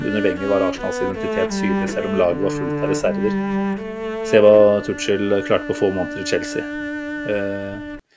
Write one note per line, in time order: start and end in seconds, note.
0.00 0.36 D4
0.36 0.74 C#4
0.77 1.14 B3
1.14 1.49 A3
1.49 1.87 G3
1.91 2.29 A3
2.29 3.02 D3
3.02 3.77 G3
3.77 4.53 A3
4.56 7.98 D4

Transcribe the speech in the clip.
Under Wenger var Arsenals identitet synlig, selv om laget var fullt av reserver. Se hva Tuchel klarte på få måneder i Chelsea. Eh,